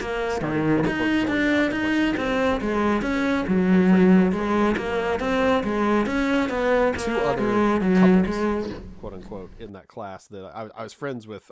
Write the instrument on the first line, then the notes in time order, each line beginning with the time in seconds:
cello
0.00 A#3
0.41 D#3
0.87 D#4
1.27 D4
1.71 D#4
2.16 C4
2.60 G#3
3.01 C#4
3.47 F#3
4.32 G#3
4.77 A#3
5.19 C4
5.63 G#3
6.06 C#4
6.49 B3
6.96 A#3
7.38 G#3
7.80 F#3
8.26 G#3